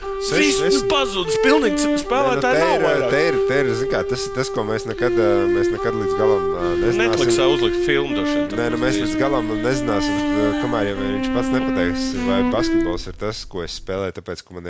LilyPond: \new Staff \with { instrumentName = "viola" } { \time 4/4 \tempo 4 = 148 g'2. a'4 | d'4 g'2.~ | g'1~ | g'16 f'2 g'4.~ g'16~ |
g'16 f'2.~ f'8. | d'4 dis'2. | d'2. c'4~ | c'2 b4 e'4 | }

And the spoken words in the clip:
Viss nu, pazudis. Pilnīgi spēlētāji ne, nu, nav. Ir, te ir, te ir, kā, tas ir tas, ko mēs nekad, mēs nekad līdz galam nezināsim. Netflixā uzlikt filmu došanu. Nē, nu, mēs līdz galam nezināsim, kamēr jau viņš pats nepateiks, vai basketbols ir tas, ko es spēlēju, tāpēc, ka man